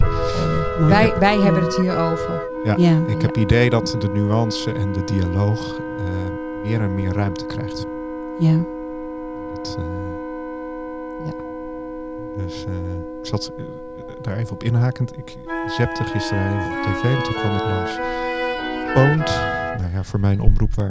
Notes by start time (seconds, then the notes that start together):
0.00 E3 G#4 B4 E5
0.32 F#3
0.61 G#3
0.94 A3
1.23 B3 F#4 D#5
1.85 E3 G#4 E5
2.47 B3 D#4 F#5
15.45 E4 G#5
16.07 D#4
16.69 C#4 C#5
17.01 B3
17.32 A3 F#5
17.94 B3 B4
18.55 B2 D#4
18.86 A4
19.15 E3 B3 G#4 E5